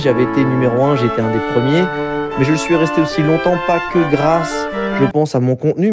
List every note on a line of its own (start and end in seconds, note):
0.00 0.81 A2
0.00 1.20 C#4
0.00 0.82 E4
0.00 0.80 A4
0.81 1.21 A3
0.81 2.72 A4
0.81 1.21 E5
1.20 2.30 D4
1.20 1.61 D4
1.20 2.30 F#5
1.61 2.31 D3
2.30 2.72 C#4
2.30 2.70 E4
2.30 3.10 A5
2.70 3.12 D4
2.70 3.10 F4
2.70 3.31 D5
3.10 3.50 E4
3.10 3.50 G4
3.10 3.52 G5
3.31 3.71 C5
3.50 3.90 F4
3.50 4.11 F4
3.50 3.92 A5
3.73 3.91 F5
3.91 4.10 B3
3.91 4.11 D5
3.91 4.29 G5
4.10 4.30 C#4
4.10 4.31 E4
4.10 4.51 E5
4.29 4.71 D4
4.29 4.49 F4
4.29 4.69 F5
4.49 4.69 A4
4.49 5.11 D5
4.71 5.11 G3
4.71 4.92 A#4
4.71 4.90 E5
4.90 5.11 E4
4.90 5.00 F5
5.02 5.11 G5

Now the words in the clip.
j'avais été numéro un, j'étais un des premiers, mais je le suis resté aussi longtemps, pas que grâce, je pense, à mon contenu,